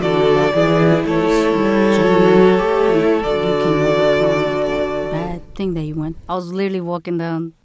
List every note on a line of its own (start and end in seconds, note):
0.00 0.52 D3
0.00 0.51 F#4
0.00 0.53 A4
0.00 1.03 D5
0.53 1.04 E3
0.53 2.07 E4
0.53 1.05 G#4
1.04 1.54 A3
1.04 5.28 A4
1.04 3.22 C#5
1.54 2.05 G3
2.08 2.59 F#3
2.08 2.57 F#4
2.57 3.23 A3
2.57 2.95 G4
2.95 3.21 E4
3.22 5.29 D3
3.22 5.32 F#4
3.22 5.27 D5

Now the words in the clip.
you that will embrace you genuinely and you can overcome that bad thing that you went i was literally walking down